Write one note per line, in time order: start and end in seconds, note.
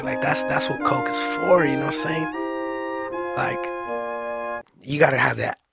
0.00 0.76 C4
0.00 0.78 D#4
0.00 0.75 C5
0.00 0.80 G#5
0.75 1.53 D4
0.75 1.56 F4
0.75 2.29 A#4
0.75 1.57 F5
1.55 2.32 D#4
1.55 1.95 D#4
1.55 1.95 G5
1.96 2.33 F4
1.96 2.32 G#5
2.32 3.09 E4
2.32 3.10 G4
2.32 3.86 C5
2.32 3.09 A#5
3.10 4.61 F4
3.10 3.85 F4
3.10 4.61 G#5
3.85 4.61 A#3
3.85 4.61 D5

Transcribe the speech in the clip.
Like that's that's what Coke is for. You know what I'm saying? Like, you gotta have that.